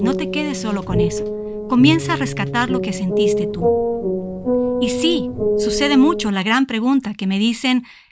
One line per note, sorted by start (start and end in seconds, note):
0.00 0.90 F#3
0.92 1.78 G#3
1.78 2.68 C#3
2.68 3.09 F#3
3.09 3.54 G#3
3.61 4.02 A#3
4.02 4.45 F#3
4.45 5.34 B3
5.38 6.28 G#3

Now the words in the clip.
No te quedes solo con eso. Comienza a rescatar lo que sentiste tú. Y sí, sucede mucho la gran pregunta que me dicen,